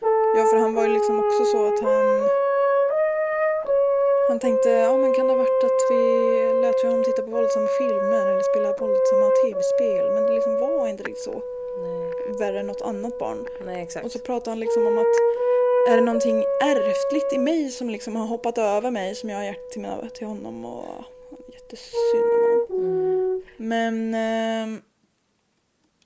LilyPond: \new Staff \with { instrumentName = "horn" } { \time 4/4 \tempo 4 = 82 a'4 gis'4. c''8 cis''4 | dis''4 cis''4 c''2~ | c''2 cis''2 | c''4 cis''2 b'4~ |
b'1 | ais'4 b'4 cis''2 | b'1~ | b'2 ais'4 fis'4 | }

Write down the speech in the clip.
Ja, för han var ju liksom också så att han... Han tänkte, ja men kan det ha varit att vi lät honom titta på våldsamma filmer eller spela våldsamma tv-spel? Men det liksom var inte riktigt så. Nej. Värre än något annat barn. Nej exakt. Och så pratade han liksom om att är det någonting ärftligt i mig som liksom har hoppat över mig som jag har gett till, mina, till honom och jättesynd om honom. Men eh,